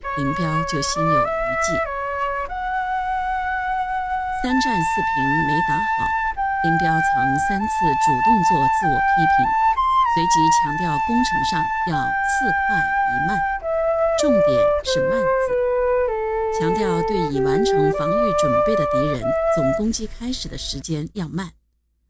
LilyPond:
\new Staff \with { instrumentName = "flute" } { \time 4/4 \tempo 4 = 97 cis''4. d''8 e''4 cis''4 | fis''2.~ fis''16 a''8.~ | a''2~ a''16 g''4.~ g''16~ | g''16 a''2 g''4 a''8 c'''16~ |
c'''16 ais''4 a''2 g''8.~ | g''2 e''4 d''4 | c''4 b'4 a'2 | g'4 d''2 e''4 | }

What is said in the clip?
林彪就心有余悸。三战四平没打好，林彪曾三次主动做自我批评，随即强调工程上要四快一慢，重点是“慢”字，强调对已完成防御准备的敌人总攻击开始的时间要慢。